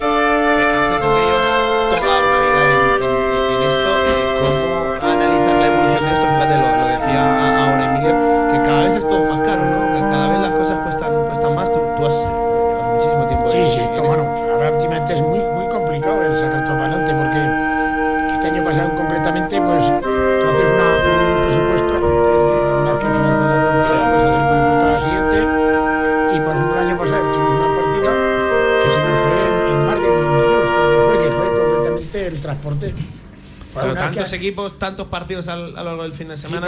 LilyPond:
<<
  \new Staff \with { instrumentName = "flute" } { \time 4/4 \tempo 4 = 60 f''2. e''4~ | e''4 f''4 g''4 f''4~ | f''4 g''2 f''4~ | f''1 |
g''2.~ g''8 f''8 | dis''2 d''4 dis''4 | f''4 g''2 ais''4 | dis''2 d''2 | }
  \new Staff \with { instrumentName = "oboe" } { \time 4/4 d''4 c''4 d''4 c''4~ | c''4 ais'2 a'4 | ais'1~ | ais'1~ |
ais'1 | c''2 ais'2~ | ais'1 | c''2 ais'2 | }
  \new Staff \with { instrumentName = "clarinet" } { \time 4/4 a'2 g'2~ | g'4 f'4 dis'4 c'4 | d'4 dis'2 d'4~ | d'1 |
dis'2.~ dis'8 f'8 | g'4 f'2 dis'4~ | dis'8 d'8 dis'4. f'8 g'4~ | g'4 f'2. | }
  \new Staff \with { instrumentName = "bassoon" } { \time 4/4 d'4 a4 b4 c'4~ | c'4 d'4 dis'2 | ais4 dis8 f8 g8 dis8 ais4~ | ais1 |
dis2. dis'8 d'8 | c'8 ais8 a4 ais8 gis8 g8 dis8 | ais4 dis2 dis'4 | c'8 ais8 a4 ais2 | }
>>